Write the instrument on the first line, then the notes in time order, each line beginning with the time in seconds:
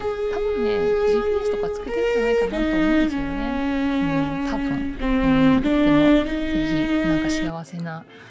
viola
0.00 G#4
1.88 A#4
2.51 D#4
3.09 C#4
5.00 C4
5.63 D4
6.25 D#4